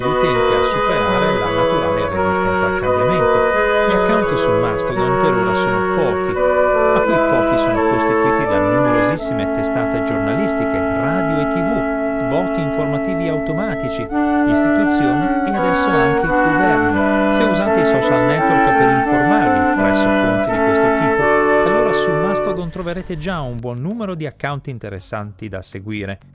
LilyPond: <<
  \new Staff \with { instrumentName = "flute" } { \time 4/4 \tempo 4 = 85 dis''2 cis''2 | dis''2 cis''2~ | cis''4 d''4 e''4 cis''4 | d''4 e''2.~ |
e''1 | fis''8 e''8 fis''2. | e''2 g''4 fis''4 | e''2 d''2 | }
  \new Staff \with { instrumentName = "oboe" } { \time 4/4 b'2. ais'4 | b'2. ais'4~ | ais'4 b'2 a'4~ | a'8 gis'8 a'2.~ |
a'1~ | a'2 cis''4 fis'4 | b'4 a'2. | b'4 a'2. | }
  \new Staff \with { instrumentName = "clarinet" } { \time 4/4 fis'4 gis'2 fis'4~ | fis'4 gis'2 fis'4~ | fis'2 e'2 | d'4 cis'2.~ |
cis'1 | d'2 cis'4 d'4~ | d'4 cis'8 d'8 e'8 cis'8 d'4~ | d'4 cis'4 fis'2 | }
  \new Staff \with { instrumentName = "bassoon" } { \time 4/4 b8 ais8 gis8 fis8 e4 fis4 | b8 ais8 gis8 fis8 e4 fis4~ | fis4 b8 a8 gis4 a4 | b4 a2.~ |
a1 | d'4. cis'8 b8 ais8 b8 a8 | g4 a8 b8 cis'8 a8 d'8 c'8 | g4 a4 d2 | }
>>